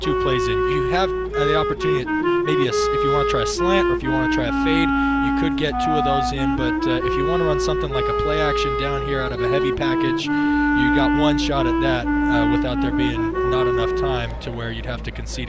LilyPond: \new Staff \with { instrumentName = "clarinet" } { \time 4/4 \tempo 4 = 135 fis'2. gis'4 | fis'8 dis'8 f'8 fis'8 gis'2 | f'4 dis'4 cis'2~ | cis'8. b4. cis'8 dis'8 e'8 fis'16~ |
fis'4.~ fis'16 gis'2~ gis'16~ | gis'4 fis'4 e'4 d'4~ | d'2 e'4 d'4~ | d'8 cis'8 d'8 e'8 fis'2 | }